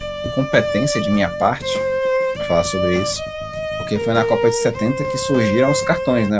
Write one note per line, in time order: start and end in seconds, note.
0.00 1.55 D5
1.61 2.36 C5
2.36 3.15 D5
3.16 3.94 D#5
3.94 4.73 A#4
4.73 6.30 C5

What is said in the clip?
incompetência de minha parte para falar sobre isso, porque foi na Copa de 70 que surgiram os cartões, né?